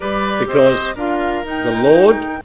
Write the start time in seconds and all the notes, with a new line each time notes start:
0.00 G3 G4 B4 D5
0.46 C4 C5 D#5
0.94 D4 F4 A#4 F5
1.44 D#4 G5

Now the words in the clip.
Because the Lord